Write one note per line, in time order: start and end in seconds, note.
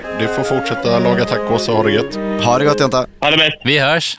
0.00 0.44 C4
0.00 0.64 G#4
0.00 0.62 D#5
0.00 0.22 G#5
0.23 0.43 F#5
0.43 0.83 C#4
0.43 0.85 F5
0.63 0.74 A#4
0.63 1.24 C#5
0.76 0.85 B4
0.83 1.24 F#3
0.83 1.25 A#4
0.83 1.69 D#5
1.24 1.66 G#3
1.24 1.46 G#4
1.24 1.66 C5
1.49 1.65 F#4
1.65 2.10 C#3
1.65 2.07 F4
1.65 2.09 G#4
1.65 2.11 C#5
2.08 2.50 G3
2.08 2.91 D#4
2.08 2.50 A#4
2.08 2.51 D#5
2.50 2.91 G#3
2.50 2.91 G#4
2.50 2.93 C5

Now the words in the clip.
du får fortsätta laga tacos och ha det gött. Ha det gott, Jonta. Ha det bäst. Vi hörs.